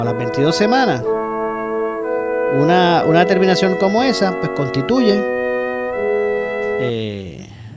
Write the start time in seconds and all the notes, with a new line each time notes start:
0.00 G#3 B3 E4 B4
0.99 A3 C#5
2.00 B3 B4
2.98 G#3 E5
3.96 A#3 C#4 F#4
4.92 B3 D#5
5.92 G#3 G#4 E5